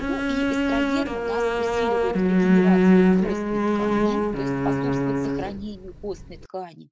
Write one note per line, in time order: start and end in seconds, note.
0.00 1.06 C#4
1.06 2.14 A#3
2.14 3.23 F#3
3.28 4.33 G#3
4.33 5.42 C#3